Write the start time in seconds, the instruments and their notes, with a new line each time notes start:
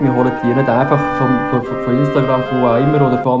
0.00 bassoon D#4, clarinet D#4, oboe A#4, flute G5
0.40 oboe C5
0.79 bassoon B3, clarinet D4, oboe D5
1.61 bassoon C4, clarinet G4, oboe C5, flute D#5
2.41 bassoon G#3, clarinet G#4, flute F5